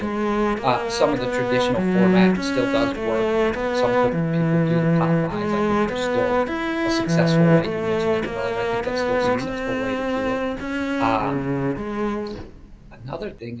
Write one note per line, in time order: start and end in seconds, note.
0.00 0.57 G#3
0.57 1.16 A#3
1.16 1.75 B3
1.76 2.35 F#3
2.36 2.95 C#4
2.95 3.54 A3
3.54 4.12 B3
4.12 5.30 E3
5.31 5.89 G#3
5.89 6.47 B3
6.47 7.06 E4
7.06 7.64 E3
7.64 8.23 A3
8.25 8.84 A#3
8.84 9.39 B3
9.39 10.56 C4
10.60 11.19 C#4
11.19 11.76 C#3
11.76 12.34 G#3